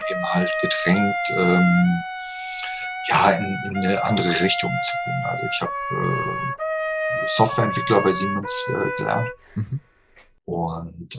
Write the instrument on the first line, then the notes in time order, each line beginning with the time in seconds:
trumpet
0.00 D#5
0.93 F5
1.84 F#5
3.74 F5
5.63 C#5
6.58 D#5
7.48 C#5
8.43 B4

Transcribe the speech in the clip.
eben halt gedrängt, ähm, ja, in, in, eine andere Richtung zu gehen. Also ich habe äh, Softwareentwickler bei Siemens äh, gelernt mhm. und